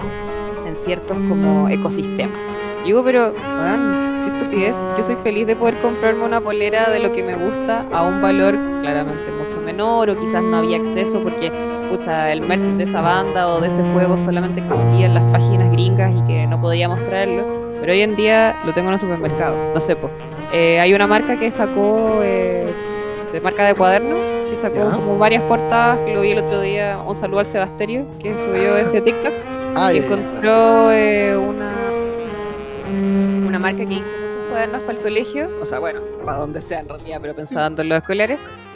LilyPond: \new Staff \with { instrumentName = "double bass" } { \time 4/4 \tempo 4 = 53 gis4 g4 gis4 cis'4 | fis4 gis4 ais8 c'8 cis'4 | gis4 a4 ais4 g8 dis8 | f4 ais,2 ais4 |
dis'4 dis4 dis'8 d'8 c'8 ais8 | gis4 ais4 dis2~ | dis4 ais4 c'4 cis'8 c'8 | ais8 gis8 g4 gis2 | }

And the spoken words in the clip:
en ciertos como ecosistemas. digo, pero, bueno, qué estupidez. Yo soy feliz de poder comprarme una polera de lo que me gusta a un valor claramente mucho menor o quizás no había acceso porque, pucha, el merch de esa banda o de ese juego solamente existía en las páginas gringas y que no podíamos traerlo. Pero hoy en día lo tengo en el supermercado. No sé, pues. hay una marca que sacó... Eh, de marca de cuaderno, que sacó como varias portadas, que lo vi el otro día, un saludo al Sebasterio, que subió ese TikTok. Ah, encontró eh, una una marca que hizo muchos cuadernos para el colegio, o sea, bueno, para donde sea en realidad, pero pensando en los escolares,